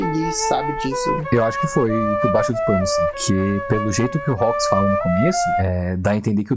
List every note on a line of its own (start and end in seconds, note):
0.00 0.90 A4
0.90 1.21 B4
1.23 1.86 C#5
1.88 2.50 D5
2.52 2.80 E5
2.80 3.11 D5
3.12 4.37 C#5
4.37 4.99 D5
5.00 5.31 E5
5.31 5.62 F5